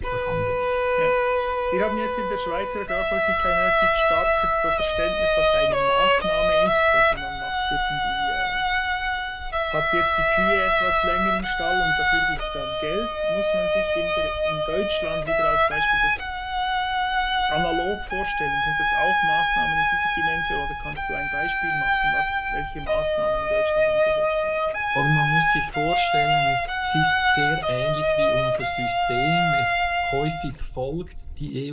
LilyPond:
\new Staff \with { instrumentName = "violin" } { \time 4/4 \tempo 4 = 63 b'2. e''4~ | e''4 dis''4 cis''8 dis''8 e''8 fis''8~ | fis''2 e''2 | fis''4 dis''2. |
e''8 gis''8 fis''2 gis''4~ | gis''2 g''2 | dis''2 gis''4 f''4 | fis''4 dis''4 f''2 | }